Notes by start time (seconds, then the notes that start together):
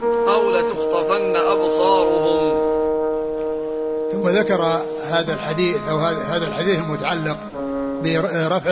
0.00 A#3
0.73 D#3
5.26 G#3
7.51 C#3